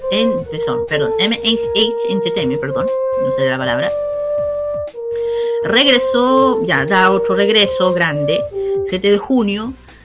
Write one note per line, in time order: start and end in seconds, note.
0.00 0.45 C5
0.45 0.90 A#4
0.90 1.34 A4
1.34 2.67 A#4
2.67 3.57 C5
3.59 4.93 D5
4.94 5.81 A#4
5.81 6.25 C5
6.27 6.71 A4
6.73 7.61 A#4
7.61 8.05 C5
8.07 8.51 D5
8.51 8.96 G4